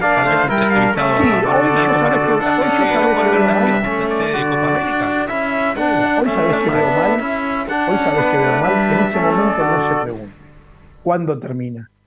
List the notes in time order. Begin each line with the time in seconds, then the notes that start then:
0.00 A#3 D4 D5 F5
0.23 A3 C5
0.48 G3 E4 A#4 G5
0.70 D4 F5
0.93 A3 C#4 A4 E5
1.44 D3 F#4 D5
2.40 D4 F#5
2.62 C#4
2.88 B3 B4
3.10 A3
3.35 G3 E5
3.81 A3 C#4 A4
4.09 D5
4.33 D3 F#4
4.80 D4
5.27 C#4 E4 E5
5.76 D4 F#5
6.24 A3 C#4 E5
6.73 B3 D4
7.19 C#4 E4
7.68 D4 F#5
7.91 C#4
8.15 B3 B4
8.40 A3
8.63 G3 E5
9.12 A3 C#4 A4
9.38 D5
9.59 D3 F#4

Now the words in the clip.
tal vez entrevistado Sí, a hoy yo Blanco para que- preguntarle, hoy yo che, loco, que ¿es veo verdad mal". que vamos a ser sede de Copa América? Eh, Mira, Hoy no sabes que mal. veo mal, hoy sabes que veo mal que en ese momento no se pregunte cuándo termina.